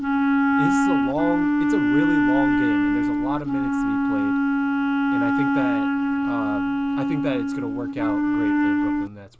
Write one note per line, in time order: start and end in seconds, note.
0.00 1.13 C#4
1.14 3.40 D4
3.45 7.96 C#4
7.96 9.07 D4